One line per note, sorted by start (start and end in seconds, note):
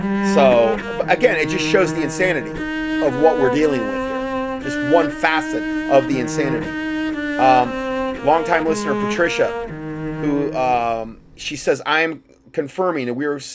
0.00 0.51 G3
0.53 0.78 G#3
0.80 1.03 A#3
1.03 2.55 D#3
2.57 3.08 D#4
3.08 3.59 B3
3.60 4.61 C4
4.62 5.10 D4
5.10 6.11 D#4
6.11 6.62 D#3
6.64 7.13 D#4
7.13 7.63 D4
7.63 8.14 C4
8.17 8.66 A#3
8.66 9.17 G#3
9.17 9.68 A#3
9.69 10.71 D#3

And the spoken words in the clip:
So again, it just shows the insanity of what we're dealing with here. Just one facet of the insanity. Um, longtime listener Patricia, who um, she says I'm confirming that we were